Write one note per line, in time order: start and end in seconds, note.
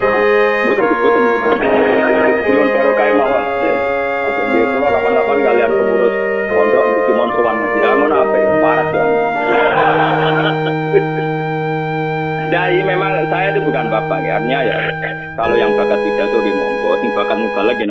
0.00 0.78 G#3
0.00 0.78 G#4
0.00 0.78 C5
0.00 0.80 D#5
0.78 1.59 A#3
0.78 1.59 F4
0.78 1.59 A#4
0.78 1.61 C#5
1.59 2.42 C4
1.59 2.42 D#4
1.59 2.00 G#4
1.59 3.24 D#5
2.05 2.45 A#4
2.42 3.23 G#3
2.42 4.85 G#4
2.42 3.22 C5
3.22 4.46 C#4
3.22 6.47 C#5
3.22 5.68 F5
4.46 4.86 C4
4.86 5.25 A#3
4.86 6.49 A#4
5.25 5.66 G#3
5.67 6.48 G3
5.67 7.28 D#5
6.48 7.29 A3
6.48 8.11 F4
6.48 7.29 C5
7.28 7.72 A#3
7.28 15.40 A#4
7.28 8.09 D5
7.72 8.10 G#3
8.10 8.49 G3
8.10 9.33 D#4
8.10 8.93 D#5
8.49 8.89 D#3
8.90 9.71 A#3
8.90 9.74 F5
9.33 9.72 D4
9.71 15.39 D#3
9.71 17.83 D#4
9.71 15.42 G5
15.40 17.83 G#3
15.40 17.83 B4
15.40 17.83 G#5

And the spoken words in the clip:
Mboten Gus boten. Nyuwun barokah mawon. Oke, nggih kula kapan-kapan kalian pengurus pondok mriki mon sowan ngaji. Ha ngono apik, waras ya. Dari memang saya itu bukan bapak, ya. artinya ya kalau yang bakat pidato nggih monggo, sing bakat mubalak nggih